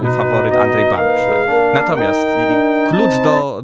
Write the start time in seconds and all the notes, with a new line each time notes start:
0.00 B2 D#4 F#4 B4
0.50 B3 D#5
0.97 A#3 B4 F5
1.26 G#3
1.46 A#3 D4 A#4
1.95 D#4 G5
2.47 D4
2.92 C4 C5 A5